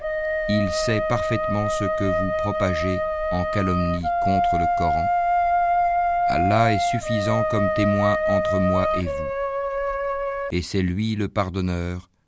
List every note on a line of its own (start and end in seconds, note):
0.00 4.00 D#5
4.02 7.01 F5
7.01 9.01 D#5
9.04 10.50 C#5